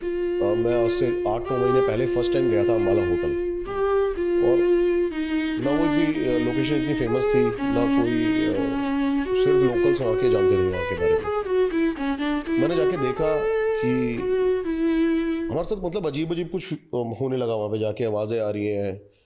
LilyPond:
\new Staff \with { instrumentName = "viola" } { \time 4/4 \tempo 4 = 123 f'2. g'4 | f'2.~ f'8 g'8~ | g'8 f'2 dis'4 d'8~ | d'8 dis'2 gis'4 cis'8~ |
cis'8 dis'4 cis'4. fis'4 | f'8 fis'4. b'8 a'8 gis'8 fis'8 | e'8 cis'8 d'8 e'8 fis'8 gis'8 a'4~ | a'4 fis'4 e'2 | }